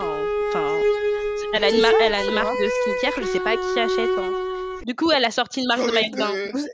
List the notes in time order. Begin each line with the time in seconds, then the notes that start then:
0.00 G#4
1.59 A4
2.14 B4
3.20 F#4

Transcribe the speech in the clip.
Hein. Enfin, elle a une, elle a une marque de skincare, je sais pas qui achète. Hein. Du coup, elle a sorti une marque de maillot de bain.